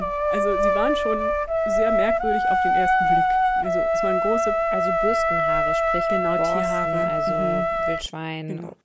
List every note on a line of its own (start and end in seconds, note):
0.00 1.46 D5
1.47 2.19 E5
2.19 3.63 F#5
3.63 8.02 E5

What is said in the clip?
also sie waren schon sehr merkwürdig auf den ersten Blick. Also es waren große Also Bürstenhaare, sprich Genau, Borsten, Tierhaare. also Mhm. Wildschwein Genau.